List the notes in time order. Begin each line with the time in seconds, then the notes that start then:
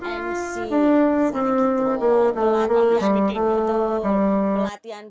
0.00 F4
0.70 D4
1.32 C4
1.99 A#3
2.34 A3
2.68 A#3
2.99 G3
3.33 A3
4.02 G3